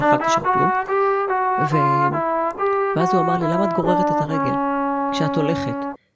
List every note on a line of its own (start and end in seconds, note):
0.00 0.19 D4
0.19 0.41 E4
0.44 0.86 F#4
0.87 1.28 G4
1.28 1.70 F#4
1.71 2.12 F4
2.12 2.55 E4
2.58 2.98 G4
2.98 3.40 F#4
3.40 3.83 E4
3.85 4.27 D4
4.27 5.96 C#4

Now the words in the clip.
אכלתי שם כלום. ו... ואז הוא אמר לי, למה את גוררת את הרגל כשאת הולכת?